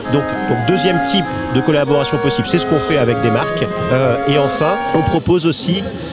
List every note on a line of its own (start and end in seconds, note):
0.00 0.60 C4
0.00 0.61 D#4
0.00 1.85 G#4
0.00 0.34 D#5
0.34 0.62 F#5
0.60 1.21 C#4
0.60 1.23 F5
1.21 1.84 C4
1.21 1.82 D#4
1.21 1.53 G#5
1.53 1.68 F#5
1.69 1.84 G#5
1.84 2.44 A#3
1.84 2.47 A#4
1.84 2.47 C#5
1.84 3.07 F#5
2.44 3.06 C4
2.44 4.60 G#4
2.44 3.06 D#5
3.06 3.37 C#4
3.06 3.67 C#5
3.06 3.35 F5
3.35 3.99 G#3
3.35 3.97 D#5
3.69 4.00 C5
3.98 4.30 C#4
3.98 5.17 C#5
3.98 4.60 F5
4.30 4.61 C4
4.60 5.17 A#3
4.60 5.17 A#4
4.60 5.17 G5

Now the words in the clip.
Donc, donc deuxième type de collaboration possible, c'est ce qu'on fait avec des marques. Euh, et enfin, on propose aussi